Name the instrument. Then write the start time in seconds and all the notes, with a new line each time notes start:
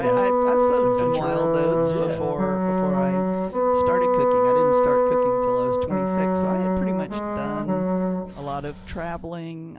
bassoon
0.00 B3
1.18 E3
2.36 F#3
3.51 B3
5.89 F#3
7.09 G#3
7.65 F#3